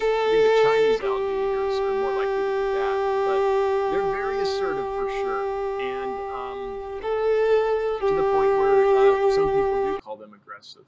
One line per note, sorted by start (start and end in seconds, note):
0.00 1.00 A4
1.00 7.00 G4
7.02 8.00 A4
8.00 10.00 G4